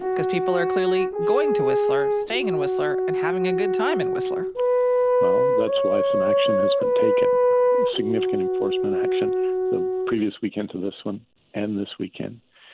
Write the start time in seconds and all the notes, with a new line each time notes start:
0.00 F#4
1.12 G#4
2.30 F#4
4.55 B4
5.66 C#5
6.79 B4
7.93 F#4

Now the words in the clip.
Because people are clearly going to Whistler, staying in Whistler, and having a good time in Whistler. Well, that's why some action has been taken significant enforcement action the previous weekend to this one and this weekend.